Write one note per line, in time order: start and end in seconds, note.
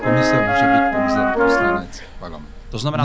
0.00 0.45 C4
0.00 0.43 D#4
0.00 1.13 G#4
0.00 0.46 D#5
0.43 0.88 C#4
0.43 0.90 C#4
0.43 0.92 F5
0.90 1.33 G#3
0.90 1.34 C4
0.90 1.37 D#5
1.14 1.36 F#4
1.33 1.56 A#3
1.33 1.56 C#4
1.33 1.82 F4
1.33 1.82 C#5
1.56 1.81 G#3
1.56 1.78 F4